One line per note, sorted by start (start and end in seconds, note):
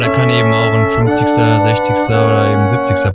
0.00 1.04 C#4
0.00 1.56 A4
0.00 1.03 E5
1.04 2.08 D4
1.04 2.10 D4
1.04 3.11 F#5
1.56 2.06 B4
2.06 3.11 A#3
2.06 3.11 C#4
2.06 3.10 C#5